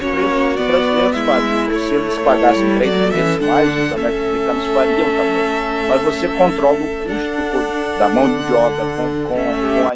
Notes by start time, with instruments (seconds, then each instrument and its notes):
0.00 cello A#3, viola C#4, violin F#4 C#5
0.56 viola B3, cello B3, violin D5
1.12 cello G#3, violin E4 E5
1.67 viola A3, cello A3
1.73 violin C#5
2.27 viola E4, violin A4
2.54 cello G3
2.82 cello F#3, viola F#4, violin D5
3.10 cello E3, viola C#4, violin E5
3.39 cello D3, viola D4, violin F#5
3.96 cello A3, viola C#4, violin E5
7.06 cello D4, viola D4, violin F#5
8.21 cello D3
9.35 cello A3, viola C#4, violin E5
9.59 violin G4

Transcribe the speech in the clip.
preço que os brasileiros fazem, porque se eles pagassem três vezes mais, os americanos fariam também mas você controla o custo da mão de obra com, com, com a